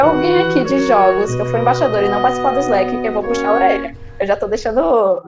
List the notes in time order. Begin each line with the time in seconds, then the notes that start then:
0.00 D#3 F#4 B4 F#5
0.32 E3
0.63 F#3 A#4 C#5
1.27 B2 B4 D#5
1.93 B3 F#4
3.22 A#3 C#4 C#5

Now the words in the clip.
alguém aqui de jogos que eu for embaixador e não participar do Slack, eu vou puxar a orelha. Eu já estou deixando,